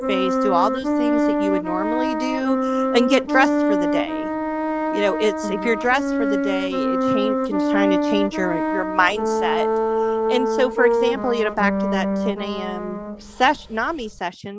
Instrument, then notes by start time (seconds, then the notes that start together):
bassoon
0.00 C4
0.82 D4
1.63 D#4
2.42 C4
3.27 D4
4.06 D#4
5.89 C#4
6.70 C4
7.49 D4
8.31 D#4
9.15 A3
10.75 A#3
11.14 G#3
11.58 G3
12.34 G#3